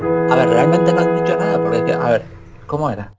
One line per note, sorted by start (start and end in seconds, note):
0.00 2.12 E3
0.00 2.13 B3
0.00 2.12 E4
0.00 2.13 G#4